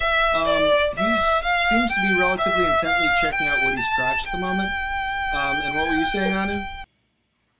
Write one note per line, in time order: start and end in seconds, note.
0.00 0.44 E5
0.45 0.93 D5
0.96 1.42 E5
1.42 1.89 F5
1.89 2.36 G5
2.38 2.84 E5
2.84 3.31 F5
3.31 3.76 G5
3.76 4.23 A5
4.25 6.84 G5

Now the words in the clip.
Um, he's seems to be relatively intently checking out Woody's crotch at the moment. Um, and what were you saying, Anu?